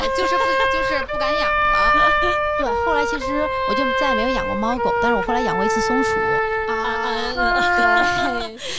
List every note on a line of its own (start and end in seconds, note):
0.00 1.05 C5
1.07 2.65 D5
2.65 3.18 A#4
3.20 4.77 C5
4.77 5.26 A#4
5.26 7.34 A4
7.34 8.40 F4